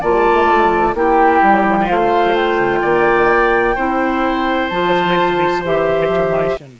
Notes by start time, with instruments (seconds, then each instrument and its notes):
0.00 bassoon A#3, clarinet F4, oboe D5, flute A5
0.46 bassoon A3
0.94 bassoon A#3, clarinet E4, oboe G4, flute G5
1.42 bassoon G3
1.84 bassoon A3, clarinet F4, oboe C5, flute F5
2.35 flute G5
2.81 bassoon A#3, oboe D5
3.75 bassoon C4, clarinet E4, oboe C5
4.68 bassoon F3, clarinet F4, flute A5
5.63 bassoon E3, clarinet G4, flute E5
6.07 bassoon F3